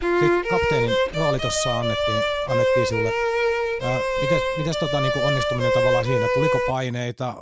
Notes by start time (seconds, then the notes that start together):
0.01 F4
0.43 A#4
0.86 C5
1.13 D5
1.38 D#5
1.81 D5
2.47 C5
2.90 A#4
3.79 C5
4.71 D5
5.58 C5
6.04 B4